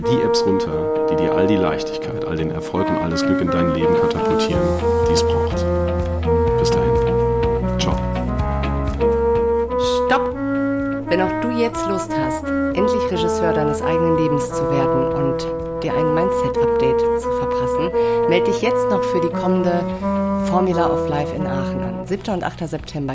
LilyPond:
\new Staff \with { instrumentName = "bassoon" } { \time 4/4 \tempo 4 = 87 ais4 dis2. | dis'8 cis'8 c'8 ais8 a8 f8 ais4 | f4 ais2 fis4 | gis4 ais4 b4 cis'4 |
dis'4 e'8 dis'8 cis'8 b8 a4 | b4 e2 b4 | ais4 b4 ais4 b4 | fis4 g4 e4 fis4 | }